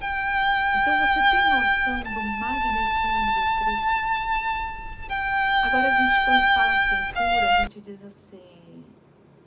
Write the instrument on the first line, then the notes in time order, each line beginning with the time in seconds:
violin
0.00 G5
2.04 A5
5.08 G5
7.15 F5